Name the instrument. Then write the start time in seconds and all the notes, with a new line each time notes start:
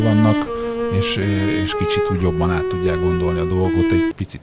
viola
0.00 D4
0.46 A#3
1.21 D#4
1.68 G#4
2.20 F#4
3.64 E4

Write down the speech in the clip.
vannak, és, és kicsit úgy jobban át tudják gondolni a dolgot, egy picit